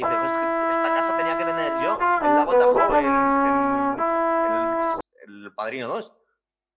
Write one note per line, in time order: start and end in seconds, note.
0.02 1.99 E4
1.99 2.21 F4
2.21 2.46 D4
2.50 2.75 B3
2.77 2.89 E4
2.91 3.02 D4
3.02 3.97 C#4
3.97 4.97 E4